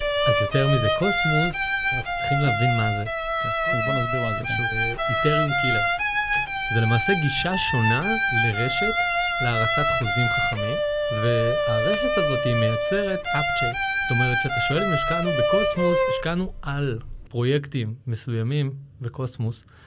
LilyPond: \new Staff \with { instrumentName = "violin" } { \time 4/4 \tempo 4 = 118 d''4 dis''4 f''4 g''4 | f''2 e''2~ | e''8. g''4 e''4 f''4 gis''16~ | gis''8. g''2 a''4 g''16~ |
g''8. f''2 e''4 f''16~ | f''8. d''2.~ d''16~ | d''2 f''4 g''4~ | g''8 f''8 e''4 d''4 c''4 | }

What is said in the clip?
אז יותר מזה, קוסמוס, אנחנו צריכים להבין מה זה. כן. אז בוא נסביר מה זה. כן. איתריום קילר. זה למעשה גישה שונה לרשת להרצת חוזים חכמים, והרשת הזאת היא מייצרת אפצ'יין. זאת אומרת, כשאתה שואל אם השקענו בקוסמוס, השקענו על פרויקטים מסוימים בקוסמוס.